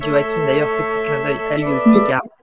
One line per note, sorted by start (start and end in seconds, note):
0.00 1.61 A3
0.00 2.11 A4
0.00 1.59 C#5
0.00 2.11 E5
1.61 2.11 B3
1.61 2.11 D5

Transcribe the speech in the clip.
Joachim, d'ailleurs, petit clin d'œil à lui aussi, car